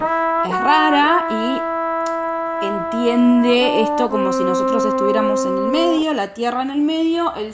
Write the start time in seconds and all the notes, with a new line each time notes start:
0.00 E4
0.51 F#4
1.03 E4
3.59 D4
4.09 C4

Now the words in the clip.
es rara y entiende esto como si nosotros estuviéramos en el medio, la Tierra en el medio, el